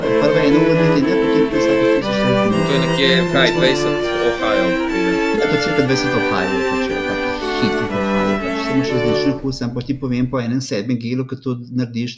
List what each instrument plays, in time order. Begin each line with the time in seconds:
0.00 viola A3, cello A3, violin E4 C5
0.25 cello D3, violin A4
0.49 cello E3, viola E4, violin B4
0.73 viola D4, violin G#4
0.98 cello A3, viola C4, violin E4 A4
1.51 viola E4, violin A4 C5
2.00 cello G3, viola G4, violin B4 D5
2.49 cello E3, violin C5 A#5
3.01 cello F3, viola F4, violin A5
3.27 cello E3
3.53 cello D3, violin D5
4.00 cello A#3, violin G5
4.38 cello C4, viola E4, violin C5
4.78 violin A#4
4.89 cello C#4, violin A4 A5
5.37 cello D4, viola D4, violin F5
5.87 cello B3, violin G4 G5
6.36 cello C4, violin A5
6.43 viola C4
6.88 cello B3, viola D4, violin G5
7.40 cello A3, violin F#4 F#5
7.89 cello G3, violin B4 E5
8.39 cello A3, viola C#4, violin A4
8.87 cello D3, viola F#4, violin D5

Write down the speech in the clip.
prva ena ura niti ne, potem pa na vsake 30-40 minut. In to je nekje kaj, 20 Ohio pride. Ja, to je cirka 20 Ohio, je pač eh, takih hitrih Ohio. Pač se imaš različne kuse, ampak ti povem po enem sedmem gelu, ki to narediš,